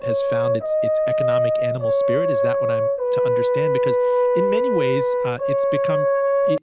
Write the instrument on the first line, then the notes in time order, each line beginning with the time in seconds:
horn
0.00 C#5
0.60 D#5
1.79 C#5
2.98 B4
5.38 C#5